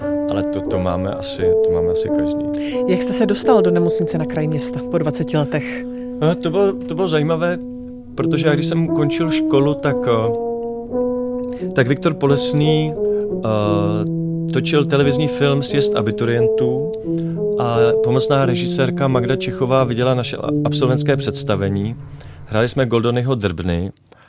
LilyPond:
\new Staff \with { instrumentName = "tuba" } { \time 4/4 \tempo 4 = 88 d'4 cis'4 a4 d'4 | b4 a4 b2~ | b1 | e4 e'8 dis'8 cis'8 b8 ais4 |
b4 fis4 b8 ais8 gis8 fis8 | e2 b4 gis4 | a4 e8 gis8 a4 f4 | fis4 cis4 d4 cis4 | }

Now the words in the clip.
Ale to, to, máme asi, to máme asi každý. Jak jste se dostal do nemocnice na kraji města po 20 letech? No, to, bylo, to bylo zajímavé, protože já když jsem končil školu, tak, tak Viktor Polesný uh, točil televizní film Sjezd abiturientů a pomocná režisérka Magda Čechová viděla naše absolventské představení. Hráli jsme Goldonyho Drbny